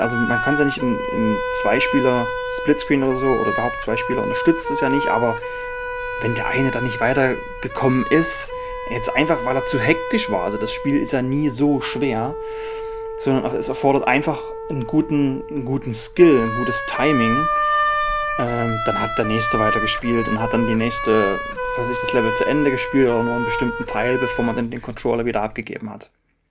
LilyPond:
\new Staff \with { instrumentName = "oboe" } { \time 4/4 \tempo 4 = 78 fis'4 b'2. | cis''4 b'4 ais'4 b'4~ | b'2 cis''4 b'4~ | b'2. a'4~ |
a'1~ | a'4 cis''4 d''2 | e''4 d''4 cis''8 b'8 cis''4 | b'2 ais'4 b'4 | }